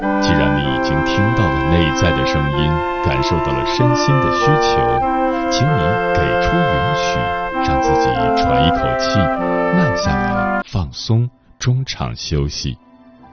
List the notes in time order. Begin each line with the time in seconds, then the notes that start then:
0.00 G3 D4 B4 G5
0.60 C3 E4 C5
1.87 C4
2.51 F4 A5
3.14 E4
3.76 D4 D5
4.07 C4
4.39 A#3 G5
4.99 C4 E4 C5
5.31 F5
5.64 F3 A4
7.51 C4 E4 G5
7.82 A#3
8.11 A3 C4 F5
8.43 B3
8.74 C4 G4 E5
9.34 F3 A4 D5
10.02 G3 B3 G4
10.33 F4